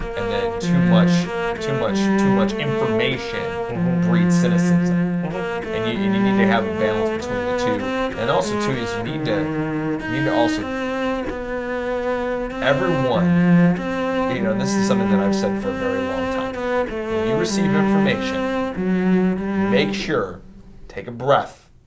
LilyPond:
\new Staff \with { instrumentName = "cello" } { \time 4/4 \tempo 4 = 96 ais4 f4 ais8 a8 g4 | a4 ais4 f2~ | f8 ais8 a8 g4 a4 b8~ | b8 c'8 ais8 gis8 ais8 dis4. |
dis'4 c'4 b2 | c'4 f4 c'4 g4~ | g4 c'4. b8 a4 | g4 c'4 fis4 g4 | }